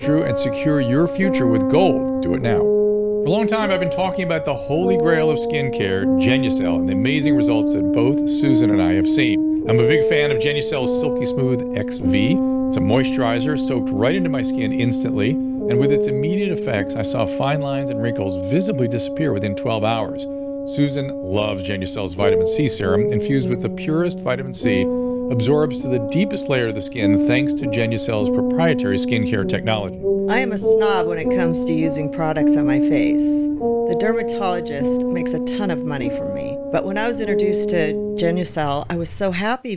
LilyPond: \new Staff \with { instrumentName = "tuba" } { \time 4/4 \tempo 4 = 50 cis'4 c'4 gis4 cis'4 | ais4 c'4 d'4 dis'4 | a4 b4 c'2~ | c'4 gis4 cis'2~ |
cis'2~ cis'8 a8 gis8 fis8~ | fis8 b4 cis'4 d'8 cis'8 b8~ | b8 fis8 g8 a8 b8 cis'8 d'4 | ais4 b4 cis'4 gis4 | }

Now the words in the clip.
Drew and secure your future with gold. Do it now. For a long time, I've been talking about the holy grail of skincare, Genucel, and the amazing results that both Susan and I have seen. I'm a big fan of Genucel's Silky Smooth XV. It's a moisturizer soaked right into my skin instantly, and with its immediate effects, I saw fine lines and wrinkles visibly disappear within 12 hours. Susan loves Genucel's vitamin C serum, infused with the purest vitamin C, absorbs to the deepest layer of the skin thanks to Genucel's proprietary skincare technology. I am a snob when it comes to using products on my face. The dermatologist makes a ton of money from me. But when I was introduced to Genucel, I was so happy